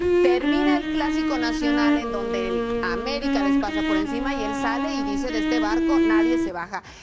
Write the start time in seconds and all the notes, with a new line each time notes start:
0.00 F4
0.41 D4
0.81 D#4
1.61 D4
2.00 A#3
3.21 C#4
3.68 D#4
4.04 C#4
5.28 D#4
5.68 E4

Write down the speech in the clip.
Termina el clásico nacional en donde el América les pasa por encima y él sale y dice de este barco nadie se baja.